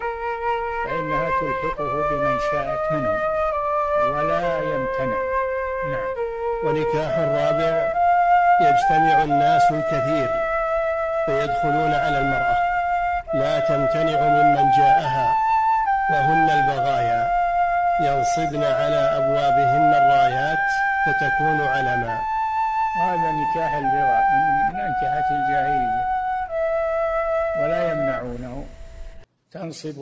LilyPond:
\new Staff \with { instrumentName = "flute" } { \time 4/4 \tempo 4 = 68 ais'4 c''4 d''4 dis''4 | d''4 c''2 ais'4 | e''4 f''4 g''8 f''8 e''4~ | e''4 f''2 e''4 |
f''8 g''8 a''4 g''4 f''4~ | f''4 e''4 f''4 g''4~ | g''4 a''2 g''4 | fis''2 e''2 | }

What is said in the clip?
فإنها تلحقه بمن شاءت منهم ولا يمتنع. نعم. ونكاح الرابع يجتمع الناس الكثير فيدخلون على المرأة لا تمتنع ممن جاءها وهن البغايا ينصبن على أبوابهن الرايات فتكون علما. وهذا نكاح البغاء من, من أنكحة الجاهلية. ولا يمنعونه. تنصب